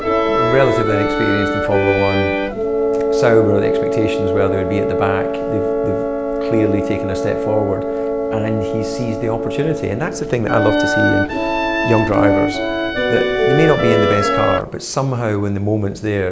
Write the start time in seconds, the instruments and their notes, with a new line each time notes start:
0.00 tuba C#4, horn E4, clarinet A4, oboe E5
0.85 tuba D4, horn D4, oboe F#5
1.69 tuba G3, clarinet B4, oboe G5
2.49 tuba A3, horn C#4, clarinet A4, oboe E5
10.43 tuba D4, horn D4, oboe F#5
11.27 tuba C#4, horn E4, oboe A5
12.09 horn D4, tuba D4, oboe F#5
12.51 tuba C#4, horn E4
12.94 tuba B3, horn F#4, clarinet D5
13.36 tuba A3
13.76 tuba G#3, horn B3, oboe E5
14.19 tuba A#3, horn C#4, clarinet C#5